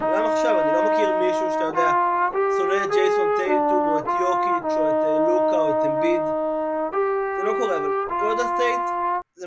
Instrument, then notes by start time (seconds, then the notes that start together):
trombone
0.00 D#4
1.74 F4
2.33 G4
2.89 G#4
3.46 D4
4.06 F4
4.62 D#4
6.92 G4
8.09 F4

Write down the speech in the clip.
וגם עכשיו, אני לא מכיר מישהו שאתה יודע, שונא את ג'ייסון טייטום, או את יוקיץ', או את אה, לוקה, או את אמביד. זה לא קורה, אבל גולדה סטייט זה